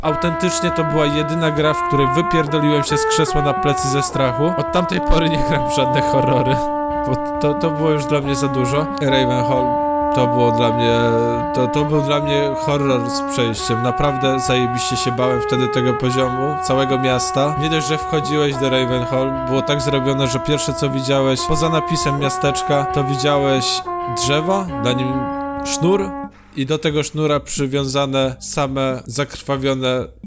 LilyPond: \new Staff \with { instrumentName = "trombone" } { \time 4/4 \tempo 4 = 73 e'2 f'4 e'8 a'8 | fis'4 e'4 d'2~ | d'2 cis'4 d'4~ | d'2~ d'8 dis'4 cis'8~ |
cis'8 fis'2 gis'4 fis'8~ | fis'2~ fis'8 e'4.~ | e'2 f'4 fis'4~ | fis'4 f'4 cis'2 | }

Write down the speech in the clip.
Autentycznie to była jedyna gra, w której wypierdoliłem się z krzesła na plecy ze strachu. Od tamtej pory nie gram żadne horrory. Bo to, to było już dla mnie za dużo. Ravenhall to było dla mnie, to, to był dla mnie horror z przejściem. Naprawdę zajebiście się bałem wtedy tego poziomu, całego miasta. Nie dość, że wchodziłeś do Ravenhall, było tak zrobione, że pierwsze co widziałeś, poza napisem miasteczka, to widziałeś drzewo, na nim sznur i do tego sznura przywiązane same zakrwawione